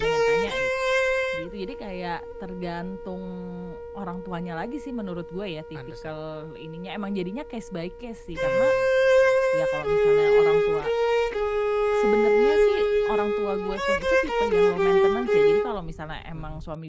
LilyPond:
\new Staff \with { instrumentName = "violin" } { \time 4/4 \tempo 4 = 122 ais'4 c''2 ais'4~ | ais'1~ | ais'1~ | ais'1~ |
ais'4 c''2. | gis'2 ais'4 gis'4~ | gis'1 | cis''8 c''8 ais'8 gis'8 g'4 gis'4 | }